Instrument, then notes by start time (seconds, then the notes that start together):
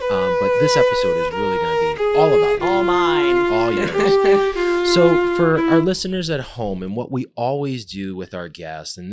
violin
0.00 B4
1.30 A#4
1.97 G#4
2.60 F4
3.92 G4
4.55 F4
5.56 E4